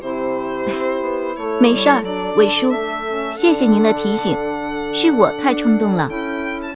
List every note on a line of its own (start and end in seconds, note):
0.00 0.68 C3
0.00 2.02 E4
0.00 1.36 G4
0.00 1.35 C5
0.68 1.01 C4
1.01 1.34 B3
1.36 1.69 A3
1.36 6.74 A4
1.36 2.03 C#5
1.69 2.02 G3
2.02 2.35 F#3
2.02 3.04 D4
2.02 2.70 D5
2.35 2.69 D3
2.70 3.38 A3
2.70 3.36 E5
3.07 3.37 C#4
3.36 5.37 D3
3.36 6.06 D4
3.36 6.06 F#5
5.37 6.04 D4
6.06 6.74 C#4
6.06 6.73 E4
6.06 6.60 G5
6.62 6.74 A5